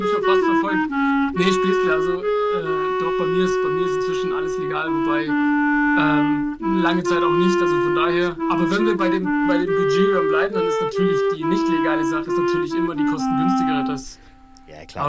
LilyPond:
\new Staff \with { instrumentName = "clarinet" } { \time 4/4 \tempo 4 = 137 gis'8 fis'8 e'8 dis'8 cis'4 fis'4~ | fis'4 gis'4 fis'2~ | fis'2. e'4 | d'2. e'4 |
f'2. e'4 | f'8 e'8 d'4 g'2 | a'4 g'4 e'2 | f'4 e'8 d'8 c'2 | }